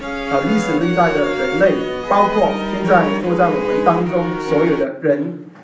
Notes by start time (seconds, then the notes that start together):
0.00 C#4 G#4 C#5 F5
0.43 B3
0.80 A#3 F#4 F#5
1.23 F5
1.62 B3 D#5
2.03 G#4 B4
2.41 G3 D#4 A#4
2.84 C#5
3.22 G#3 G#4 B4
4.05 D#3 F#4 A#4
4.44 C#4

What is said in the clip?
啊，历史历代的人类。包括现在坐在我们当中所有的人，